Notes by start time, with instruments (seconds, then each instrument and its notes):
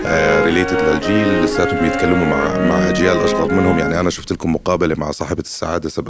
0.00 cello G#3 G#4, horn B4, trumpet F5
0.50 cello A#3 C#4, horn A#4, trumpet F#5
0.98 cello C4 D#4, horn G#4, trumpet D#5
1.49 cello C#4, trumpet F5
1.77 cello C4
2.02 cello A#3, horn A#4
2.26 cello G#3
2.51 cello F#3, trumpet D#5
2.99 cello G#3 C4, horn G#4
3.47 cello C#3 G#3, trumpet F5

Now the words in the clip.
related للجيل لساتهم بيتكلموا مع مع أجيال اصغر منهم. يعني أنا شفت لكم مقابلة مع صاحبة السعادة سب...